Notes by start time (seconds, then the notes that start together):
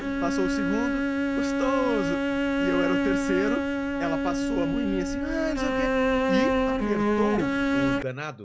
0.00 C#4
5.56 C4
6.79 G#3
7.39 C#4